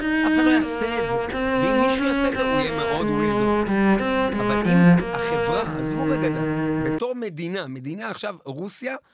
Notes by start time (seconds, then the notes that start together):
0.00 D#4
0.62 A#3
1.32 C4
1.98 C#4
2.35 C4
2.66 A#3
3.00 G#3
3.67 G3
3.99 C4
4.32 G#3
4.65 F3
4.99 A#3
5.66 D#3